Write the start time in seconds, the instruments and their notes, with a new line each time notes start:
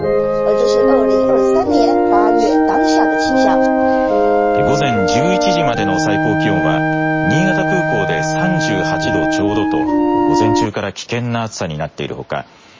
0.00 tuba G#3, horn G#4 C5, flute D#5
0.80 tuba C4
1.24 horn G4
1.63 tuba D4, horn F4 A#4, flute F5
2.44 tuba D#4, horn D#4, flute G5
3.28 tuba C4, horn C5
4.08 tuba G#3, flute F5
4.89 tuba A#3, horn D4 A#4
5.73 tuba D#3, horn D#4, flute G5
9.04 tuba D#4
9.43 flute G#5
9.85 tuba D4, horn F4, flute A#5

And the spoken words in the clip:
而这是二零二三年八月当下的气象。午前11时までの最高気温は 新潟空港で38度ちょうどと 午前中から危険な暑さになっているほか